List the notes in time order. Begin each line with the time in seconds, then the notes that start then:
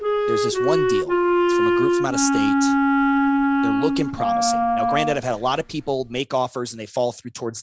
0.00 G#4
0.51 F#4
1.06 F4
2.07 C#4
4.15 A#3